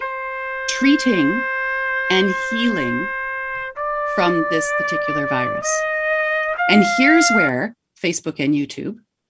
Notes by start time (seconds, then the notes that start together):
0.00 C5
3.75 D5
5.61 D#5
6.57 F5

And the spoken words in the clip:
treating, and healing from this particular virus. And here's where Facebook and YouTube,